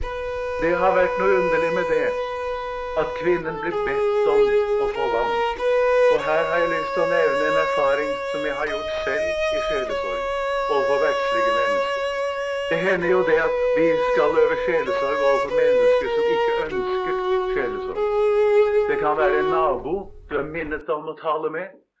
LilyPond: \new Staff \with { instrumentName = "violin" } { \time 4/4 \tempo 4 = 97 b'1~ | b'4. a'8 gis'2 | ais'4 b'4 cis''2~ | cis''2 dis''2 |
cis''1~ | cis''4 b'2. | cis''4 b'4 ais'4 fis'4~ | fis'4 gis'2 fis'4 | }